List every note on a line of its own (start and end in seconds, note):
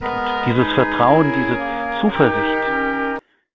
0.00 1.08 G#3
0.00 0.54 B3
0.00 0.54 A#4
0.00 1.05 B4
0.55 1.06 D#4
0.55 2.13 G#4
1.05 2.15 C#3
1.05 1.57 E4
1.05 3.19 A#4
1.57 2.11 A#3
2.13 3.19 D#3
2.13 2.66 D#4
2.13 3.19 G4
2.66 3.19 C#4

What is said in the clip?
tut. Dieses Vertrauen, diese Zuversicht.